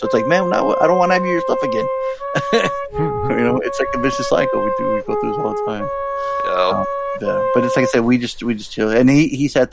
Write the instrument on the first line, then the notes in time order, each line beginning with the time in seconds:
saxophone
0.00 C5
2.17 C#5
2.88 G#4
3.61 C#5
4.32 C5
5.02 G#4
5.76 C#5
7.22 C5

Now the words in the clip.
So it's like man now I don't want to have your stuff again. you know it's like a vicious cycle we do we go through this all the time. Yeah. Um, yeah, but it's like I said, we just we just chill, and he he sat